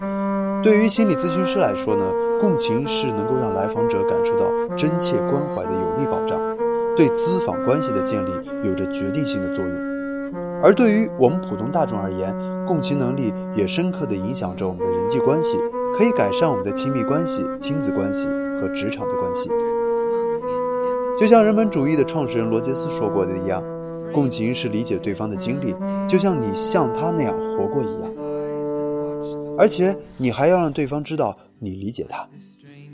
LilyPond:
\new Staff \with { instrumentName = "bassoon" } { \time 4/4 \tempo 4 = 64 g4 c'4 ais4 a4 | ais4 f4 a4 ais4 | c'4 cis'2 f4 | fis2.~ fis8. ais16~ |
ais8. b4 c'4 cis'4~ cis'16~ | cis'16 b8 ais4 b4 e4~ e16~ | e2. fis8 g8 | a2 d2 | }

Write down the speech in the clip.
对于心理咨询师来说呢，共情是能够让来访者感受到真切关怀的有力保障，对咨访关系的建立有着决定性的作用。而对于我们普通大众而言，共情能力也深刻地影响着我们的人际关系，可以改善我们的亲密关系、亲子关系和职场的关系。就像人本主义的创始人罗杰斯说过的一样。共情是理解对方的经历，就像你像他那样活过一样，而且你还要让对方知道你理解他。